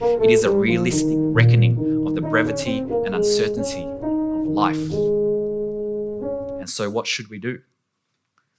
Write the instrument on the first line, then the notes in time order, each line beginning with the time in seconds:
tuba
0.00 A#3
0.19 A3
0.43 G3
0.68 F3
0.90 D#3
1.35 A#2
1.76 D#3
2.22 D#4
2.45 C#4
2.65 C4
2.90 A#3
3.12 G#3
3.56 C#4
4.02 D#4
4.45 D#3
4.91 G#3
6.21 C#4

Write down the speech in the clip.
It is a realistic reckoning of the brevity and uncertainty of life. And so, what should we do?